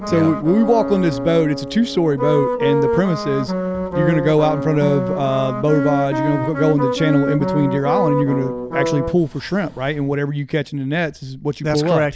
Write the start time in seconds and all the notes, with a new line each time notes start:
0.00 G#3
0.42 C#3
2.17 B3
2.58 A#3
3.02 G#3
3.47 F#3
3.90 F3
4.35 C#3
4.79 F#3
5.21 G#3
5.64 C#4
6.10 D#4
6.52 C#4
6.77 B3
6.96 C#4
7.38 F#3
7.82 B3
8.25 B2
8.70 E3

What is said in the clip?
So Yeah. we- when we walk on this boat, it's a two-story boat, and the premise is you're going to go out in front of uh, Beau Rivage. You're going to go in the channel in between Deer Island, and you're going to actually pull for shrimp, right? And whatever you catch in the nets is what you That's pull correct.